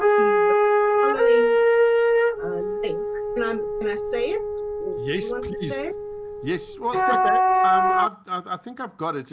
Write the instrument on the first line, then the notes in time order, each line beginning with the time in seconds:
trombone
0.00 G#4
1.17 A#4
2.33 G#4
6.92 F#4